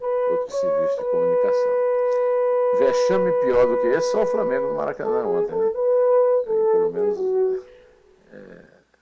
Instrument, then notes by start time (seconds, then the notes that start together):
horn
0.00 B4
0.50 C#5
0.97 B4
5.02 A4
5.24 G#4
5.51 A4
5.74 B4
6.45 A4
6.93 G#4
7.15 F#4